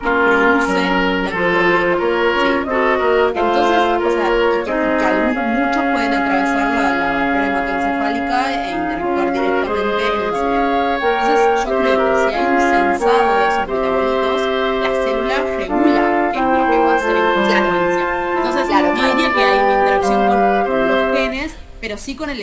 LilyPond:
<<
  \new Staff \with { instrumentName = "flute" } { \time 4/4 \tempo 4 = 90 ais'2 c''4 cis''4 | dis''4 f''4 cis''4 dis''4 | f''1~ | f''2~ f''8 dis''4 f''8~ |
f''8 g''4 e''4 f''4 g''8~ | g''8 e''2. f''8~ | f''8 g''4 a''2~ a''8~ | a''4 g''4 f''4 e''4 | }
  \new Staff \with { instrumentName = "oboe" } { \time 4/4 f'4 ais'4 a'4 ais'4 | a'8 ais'8 c''4 ais'4 gis'4~ | gis'1~ | gis'2 ais'8 c''4 cis''8~ |
cis''4. c''8 ais'8 gis'4 cis''8~ | cis''8 c''2. a'8~ | a'8 c''2.~ c''8 | d''2 c''8 b'8 c''4 | }
  \new Staff \with { instrumentName = "clarinet" } { \time 4/4 cis'2 f'2 | fis'4 f'2 dis'4 | cis'1~ | cis'4 dis'8 f'8 fis'8 gis'4.~ |
gis'8 ais'4 g'4 f'4 ais'8~ | ais'8 g'2. f'8~ | f'8 e'4 f'2~ f'8~ | f'4 g'2. | }
  \new Staff \with { instrumentName = "bassoon" } { \time 4/4 ais4 fis4 f4 ais8 cis'8 | c'8 ais8 a4 ais4 c'4 | cis'2 cis2~ | cis4. cis'4 gis4 cis'8~ |
cis'8 ais4 c'4 cis'4 ais8~ | ais8 c'2. d'8~ | d'8 c'8 ais8 a8 g8 f8 f'8 e'8 | d'8 c'8 b4 g4 c'4 | }
>>